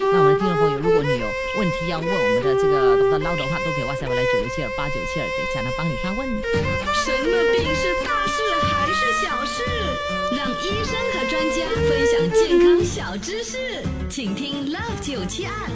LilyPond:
\new Staff \with { instrumentName = "viola" } { \time 4/4 \tempo 4 = 149 g'4 gis'4 a'8 b'8 c''4~ | c''4 b'4 g'2 | c''2 b'4 c''4~ | c''1 |
ais'8 c''8 d''8 c''8 ais'4 c''4 | d''2 dis''4 d''4~ | d''2. c''4~ | c''4 ais'4. a'8 f'4 | }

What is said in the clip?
那我们的听众朋友，如果你有问题要问我们的这个 Dr. Lau 的话，都可以哇塞来九六七二八九七二，等一下呢帮你发问。什么病是大事还是小事？让医生和专家分享健康小知识，请听 Love 九七二